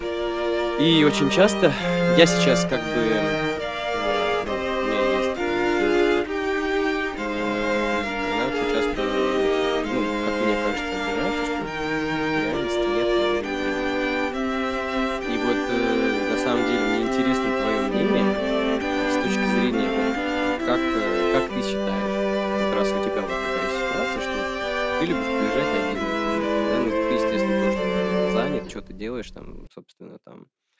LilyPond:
<<
  \new Staff \with { instrumentName = "violin" } { \time 4/4 \tempo 4 = 67 d''4 dis''4 f''4 g''4 | f''4 dis''4 f''4 g''4 | f''2 dis''4 f''4~ | f''4 g''4 d''4 g''4 |
e''4 g''4. f''8 e''4 | d''4 g''4 f''4 e''4 | d''2 e''8 f''8 g''4 | f''4 e''8 d''8 c''4 d''4 | }
  \new Staff \with { instrumentName = "violin" } { \time 4/4 ais'2 c''8 d''8 dis''4 | d''4 c''4 ais'8 gis'8 g'4 | c''4 ais'8 gis'8 g'4 c''4 | ais'2. g'4~ |
g'1~ | g'2.~ g'8 a'8 | b'2 c''4 d''4 | c''4 b'4 c''2 | }
  \new Staff \with { instrumentName = "viola" } { \time 4/4 f'4 g'4 gis'4 ais'4~ | ais'8 gis'8 g'4 f'4 dis'4~ | dis'4 d'4 dis'2 | d'4 dis'4 f'4 d'4 |
c'4 d'8 c'8 d'4 c'4 | b8 c'8 d'8 b8 c'8 d'8 e'8 f'8 | g'1 | c'8 d'8 e'2 a'4 | }
  \new Staff \with { instrumentName = "cello" } { \time 4/4 ais4 g4 f4 dis4 | ais4 c'4 d'4 dis'4 | gis4 ais4 c'8 ais8 gis4 | ais4 dis4 ais4 b4 |
c'4 b2 c'4 | g8 a8 b8 g8 a8 b8 c'4 | g2 c'4. b8 | a4 gis4 a8 g8 fis4 | }
>>